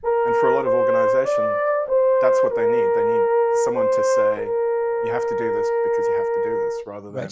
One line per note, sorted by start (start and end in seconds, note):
0.03 0.64 A#4
0.64 1.24 C5
1.24 1.86 D5
1.88 2.50 C5
2.51 3.74 A#4
3.74 4.36 C5
4.37 6.87 A#4